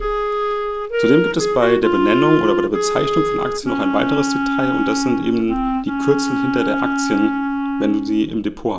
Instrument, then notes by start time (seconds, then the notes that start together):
clarinet
0.00 G#4
0.90 A#4
1.37 G#4
1.58 F#4
1.81 F4
2.71 G#4
3.63 C#4
5.45 C4
5.84 C#4